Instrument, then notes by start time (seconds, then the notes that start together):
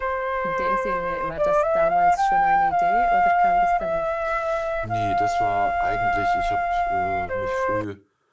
flute
0.00 C5
1.37 D5
1.62 E5
1.89 F5
2.16 G5
2.70 F5
3.78 E5
4.88 F5
7.29 C5